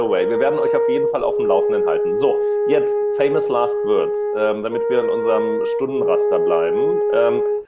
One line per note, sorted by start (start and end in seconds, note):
0.00 1.18 A#4
1.18 4.68 G#4
4.68 5.85 A#4
5.85 7.61 G#4